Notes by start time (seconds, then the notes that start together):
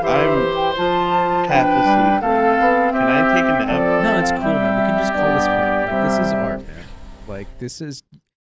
0.00 E3 G4 C5 E5
0.35 C5
0.55 G5
0.76 F3 F4 A5
1.47 D4 B4 G5
1.84 G3
2.21 A3 C4 A4 F5
2.59 B3
2.91 C4 G4 E5
3.66 F3 A4 D5
4.04 E5
4.20 F5
4.40 G3 G4 E5
5.13 G2 B3 D5
5.86 C3 G3 E5